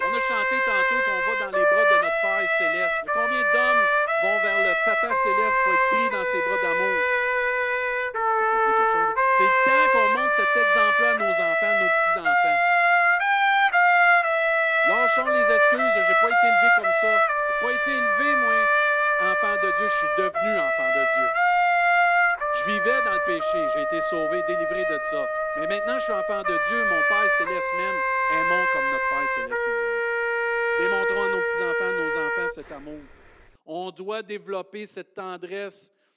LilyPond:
\new Staff \with { instrumentName = "trumpet" } { \time 4/4 \tempo 4 = 59 c''4. d''8 e''4 d''4 | e''4 c''4 b'2 | a'4 c''4 d''4 e''4 | f''4 g''8 f''8 e''4 d''8 e''8 |
f''8 e''8 d''2. | e''4 f''4 d''4 dis''4~ | dis''2 d''4 c''4~ | c''4 ais'2. | }